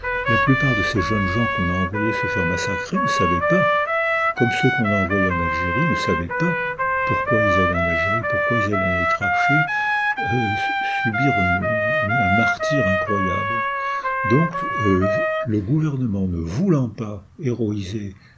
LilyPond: \new Staff \with { instrumentName = "trumpet" } { \time 4/4 \tempo 4 = 124 b'8 cis''8 d''4 cis''2 | b'2 cis''4 d''4 | e''4 fis''4 e''8 d''8 c''4~ | c''4 b'4 c''4 d''4 |
e''4 d''4 e''4 f''4 | gis''4 g''2 f''4 | dis''4 f''4 dis''4 cis''4~ | cis''4 c''4 cis''4 dis''4 | }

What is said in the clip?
la plupart de ces jeunes gens qu'on a envoyés se faire massacrer ne savaient pas, comme ceux qu'on a envoyés en Algérie, ne savaient pas pourquoi ils allaient en Algérie, pourquoi ils allaient aller tracher, euh, subir un martyr incroyable. Donc euh, le gouvernement ne voulant pas héroïser